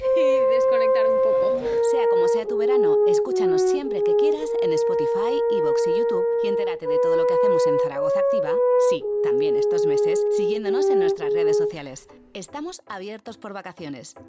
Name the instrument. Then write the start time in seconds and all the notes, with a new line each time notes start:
horn
0.00 C5
1.61 A#4
2.43 G#4
3.25 F#4
3.82 G#4
4.39 A#4
6.82 B4
7.92 C#5
8.44 B4
9.00 G#4
10.63 G4
11.18 G#4